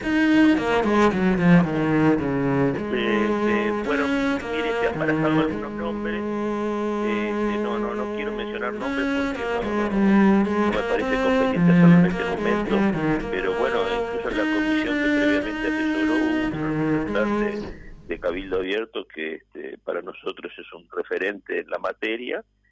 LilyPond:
\new Staff \with { instrumentName = "cello" } { \time 4/4 \tempo 4 = 109 dis'4 ais8 gis8 fis8 f8 dis4 | cis4 gis2 cis'4 | ais4 dis4 gis2~ | gis1 |
cis'4 ais8 gis8 g4 gis8 ais8 | c'4 f4 ais8 gis8 g8 dis8 | ais2 dis'4 d'4 | dis'2 dis4 gis4 | }